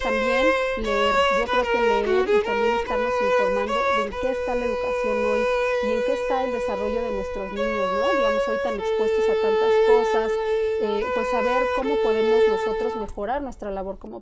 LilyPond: \new Staff \with { instrumentName = "violin" } { \time 4/4 \tempo 4 = 147 c''2 cis''4. b'8 | ais'4 fis'8 gis'8 ais'4 b'4~ | b'4 cis''4 b'2~ | b'1~ |
b'2~ b'8 cis''4.~ | cis''4. a'2~ a'8~ | a'2. b'4~ | b'4 a'2. | }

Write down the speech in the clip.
también leer. Yo creo que leer y también estarnos informando de en qué está la educación hoy y en qué está el desarrollo de nuestros niños, ¿no? Digamos, hoy tan expuestos a tantas cosas, eh, pues saber cómo podemos nosotros mejorar nuestra labor como